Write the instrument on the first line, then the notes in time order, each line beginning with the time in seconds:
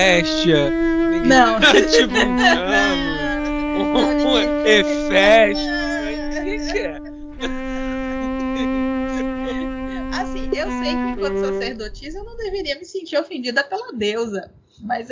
viola
0.00 D#4
0.50 E4
1.58 D#4
2.08 B3
2.64 C#4
3.16 D4
7.37 C4
10.65 B3
11.17 G3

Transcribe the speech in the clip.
Estia, ninguém Não. ativa um Janus, um, Não, um. Hefesto. Ninguém quer. Assim, eu sei que enquanto sacerdotisa eu não deveria me sentir ofendida pela deusa, mas